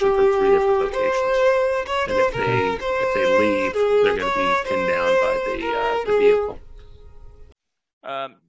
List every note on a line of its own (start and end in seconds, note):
0.00 0.92 G4
0.92 1.85 C5
1.86 2.08 C#5
2.08 2.31 C5
2.32 2.79 A#4
2.80 3.73 C5
3.73 4.19 G#4
4.20 4.64 C#5
4.64 5.57 C5
5.60 6.05 A#4
6.05 6.51 G#4